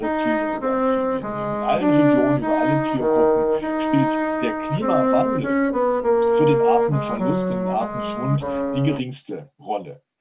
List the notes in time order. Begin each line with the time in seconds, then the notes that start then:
0.02 D#4
0.60 C4
1.22 G#3
1.80 D4
2.41 D#4
2.99 D#3
3.61 D#4
4.80 C4
5.42 C#4
5.72 B3
6.02 A#3
6.90 G#3
7.18 F#3
7.78 G#3
8.39 C#3